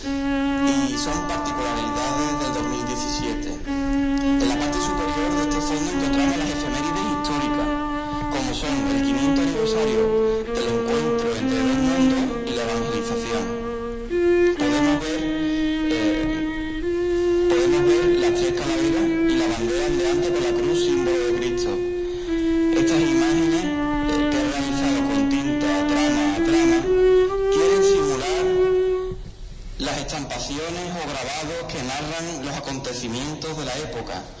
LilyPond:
\new Staff \with { instrumentName = "viola" } { \time 4/4 \tempo 4 = 66 cis'4 d'2. | cis'4 d'4. cis'8 d'4~ | d'4. cis'4 a4 ais8~ | ais8 c'4 ais2 f'8 |
d'8 dis'2 f'4.~ | f'8 e'4 f'2~ f'8~ | f'8 e'4. d'4 cis'4 | d'4 e'8 fis'8 g'4 fis'4 | }